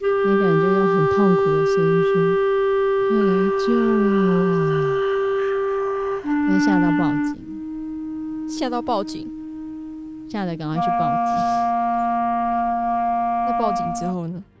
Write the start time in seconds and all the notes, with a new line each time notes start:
0.00 G4
6.23 D4
7.34 D#4
10.73 A#3